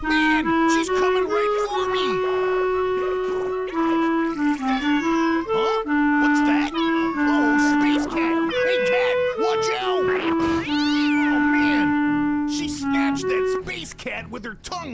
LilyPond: \new Staff \with { instrumentName = "clarinet" } { \time 4/4 \tempo 4 = 141 dis'4 e'4 fis'4 gis'4 | fis'1~ | fis'8. e'4. d'8 c'8 d'8 e'16~ | e'8. a'4 d'2 e'16~ |
e'8. d'2~ d'16 e'4 | b'2 a'4 fis'4 | e'4 d'2.~ | d'2 cis'4 fis'4 | }